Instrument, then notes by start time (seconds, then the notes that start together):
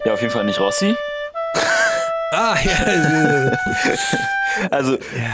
clarinet
0.00 D5
1.33 E5
2.63 F#5
3.95 G5